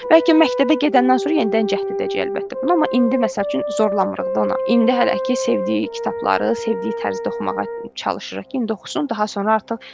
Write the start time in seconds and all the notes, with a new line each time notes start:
0.00 B4
0.83 G4
2.52 C5
3.36 D5
4.16 C5
5.83 A#4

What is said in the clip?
Bəlkə məktəbə gedəndən sonra yenidən cəhd edəcək əlbəttə bunu, amma indi məsəl üçün zorlamırıq da ona. İndi hələ ki sevdiyi kitabları, sevdiyi tərzdə oxumağa çalışırıq ki, indi oxusun, daha sonra artıq